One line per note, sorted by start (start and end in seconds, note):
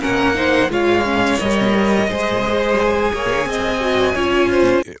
0.00 0.69 A#3
0.00 0.34 C#4
0.00 0.35 A#4
0.00 0.70 F#5
0.34 0.69 D#4
0.34 0.70 C5
0.69 1.38 G#3
0.69 1.04 F4
0.69 2.08 C#5
0.69 1.39 F5
1.04 1.38 C#4
1.39 2.08 G3
1.39 2.10 A#4
1.39 2.77 D#5
2.08 3.11 G#3
2.08 3.80 G#4
2.08 3.12 C5
2.79 4.83 G#5
3.13 3.45 A#3
3.13 3.48 C#5
3.45 4.14 C4
3.45 4.14 D#5
3.80 4.14 F#4
4.14 4.83 C#4
4.14 4.83 F4
4.14 4.49 C#5
4.50 4.83 C5